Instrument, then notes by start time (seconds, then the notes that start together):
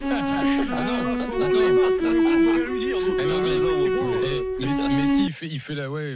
viola
0.01 C#4
0.67 B3
1.32 F#4
1.99 E4
2.67 F#4
4.63 C#4